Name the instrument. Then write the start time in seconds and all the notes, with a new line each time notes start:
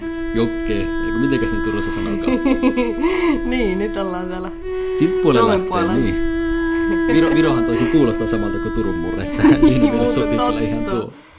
viola
0.01 E4
4.62 F#4
5.76 E4
9.20 D4